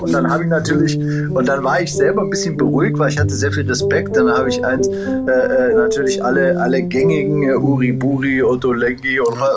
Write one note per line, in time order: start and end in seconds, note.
0.00 0.63 E3
0.67 1.28 D3
1.28 1.91 F#3
1.94 2.53 G3
2.53 3.16 D3
3.16 3.78 G2
3.78 4.10 G3
4.10 4.42 A3
4.42 4.74 B3
4.76 5.05 G3
5.05 5.36 C4
5.36 5.68 B3
5.69 5.99 A3
5.99 6.29 G3
6.29 6.92 F3
6.98 7.56 G3
7.56 8.20 C3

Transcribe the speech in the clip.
Und dann habe ich natürlich, und dann war ich selber ein bisschen beruhigt, weil ich hatte sehr viel Respekt. Dann habe ich eins, äh, äh natürlich alle, alle gängigen äh, Uri Buri, Otto Lengi und, ja.